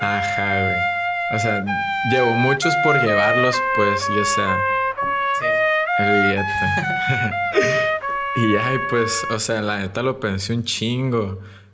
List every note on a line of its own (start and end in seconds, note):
0.00 1.64 F5
1.66 2.60 G5
2.61 3.06 F5
3.06 3.52 D#5
3.52 3.99 C5
4.00 4.46 C#5
4.46 4.93 C5
4.96 5.41 C#5
5.41 5.86 D#5
5.86 6.33 F5
6.36 6.82 G#5
6.82 7.29 F#5
7.30 7.53 F5
7.53 8.00 D#5
8.01 9.41 C#5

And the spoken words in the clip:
Ajá, güey. O sea, llevo muchos por llevarlos, pues, y o sea, Sí, sí. el billete. y ya, pues, o sea, la neta lo pensé un chingo.